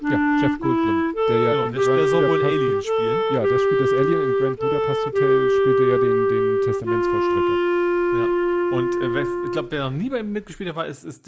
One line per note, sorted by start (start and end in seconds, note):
0.00 0.57 D4
0.59 1.13 E4
1.13 1.70 A4
1.75 2.84 G4
2.84 3.41 A4
3.41 4.55 G4
4.57 5.12 A4
5.12 6.83 G4
6.83 9.69 F4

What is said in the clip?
Ja, Jeff Goldblum, der ja Genau, in der, Grand der soll wohl ein Alien spielen. Ja, der spielt das Alien in Grand Budapest Hotel, spielt er ja den, den Testamentsvollstrecker. Ja. Und äh, wer, ich glaube, der noch nie bei ihm mitgespielt hat, war, ist, ist